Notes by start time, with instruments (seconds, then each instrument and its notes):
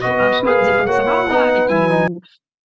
0.00 tuba B3, trombone F#4, horn B4, trumpet D#5
0.45 tuba A#3, trombone G#4, trumpet F5
0.68 tuba G#3
0.85 tuba A#3, trombone F#4, horn C#5, trumpet F#5
1.05 trombone E4
1.28 tuba B3, trombone D#4, horn B4
1.68 tuba E3, trombone E4, trumpet G#5
1.90 trombone D#4